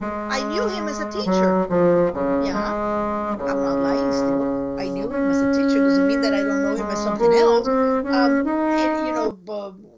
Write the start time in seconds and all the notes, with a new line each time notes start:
0.00 G#3
1.24 F#3
1.69 F3
2.13 C#3
2.52 G#3
3.37 C#3
5.09 C#4
6.77 G#3
7.18 A#3
7.63 C4
8.03 C#4
8.44 D#4